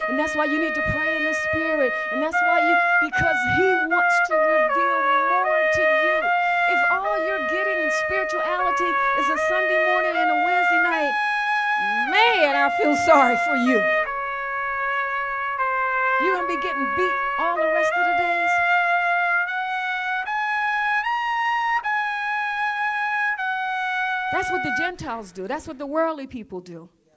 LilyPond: \new Staff \with { instrumentName = "trumpet" } { \time 4/4 \tempo 4 = 77 dis''2. f''4 | fis''4 f''8 dis''8 cis''4 dis''4 | f''4 dis''2 cis''4 | dis''4 f''4 gis''4. fis''8 |
f''4. dis''8 cis''2 | c''4 cis''4. dis''8 f''4~ | f''4 fis''4 gis''4 ais''4 | gis''2 fis''2 | }